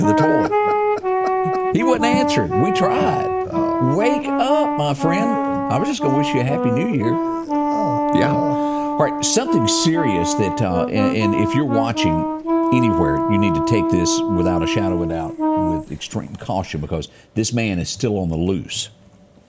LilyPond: \new Staff \with { instrumentName = "saxophone" } { \time 4/4 \tempo 4 = 121 dis'4 gis'4 fis'4. e'8 | d'4 fis'2 e'4 | d'8 cis'8 d'4 cis'2 | d'4 b4 e'4 d'4~ |
d'2. e'4 | d'4. b8 c'8 e'4 cis'8 | dis'4 e'2.~ | e'2. dis'4 | }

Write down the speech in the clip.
of the toilet. He wasn't answering. We tried. Wake up, my friend. I was just going to wish you a happy new year. yeah. All right. Something serious that, uh, and, and if you're watching anywhere, you need to take this without a shadow of a doubt with extreme caution because this man is still on the loose.